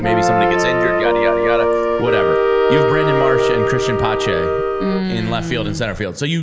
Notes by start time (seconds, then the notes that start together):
0.00 F3 F4 A4 F5
0.53 D#5
1.01 A#3 A#4 D5
2.01 D#3 G4 D#5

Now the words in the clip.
Maybe somebody gets injured. Yada yada yada. Whatever. You have Brandon Marsh and Christian Pache in left field and center field, so you